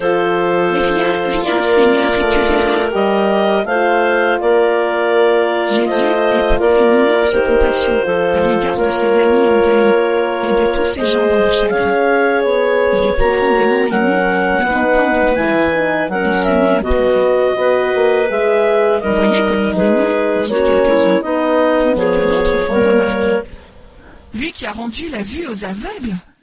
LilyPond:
<<
  \new Staff \with { instrumentName = "clarinet" } { \time 4/4 \tempo 4 = 82 c''2 d''2 | dis''4 f''4 d''2 | dis''4 d''4 c''2 | cis''2. dis''4 |
f''4 cis''4 ais''4 fis''4~ | fis''4 gis''4 fis''8 e''8 dis''4~ | dis''4 e''4 dis''4 b'4 | cis''4 dis''4 cis''2 | }
  \new Staff \with { instrumentName = "clarinet" } { \time 4/4 a'2 ais'2~ | ais'4 c''4 ais'2 | c''4 ais'2 a'4 | ais'2. c''4 |
cis''2. ais'4 | b'2 ais'4 fis'4 | b'2 ais'4 gis'4 | fis'8 e'8 dis'4 gis'4 ais'4 | }
  \new Staff \with { instrumentName = "horn" } { \time 4/4 f'1 | g'4 f'2.~ | f'2 g'4 f'4~ | f'2. gis'4~ |
gis'2 fis'4 cis'4 | dis'4 e'8 dis'8 cis'4 b4 | fis'4 gis'4 dis'2 | cis'4 b2 ais4 | }
  \new Staff \with { instrumentName = "bassoon" } { \time 4/4 f2 ais4 a4 | g4 a4 ais2 | a4 ais4 dis4 f4 | ais2. gis4 |
cis'4 b4 ais4 fis4 | b4 e4 fis4 b,4 | b8 ais8 gis4 g4 gis4 | ais4 b4 f4 g4 | }
>>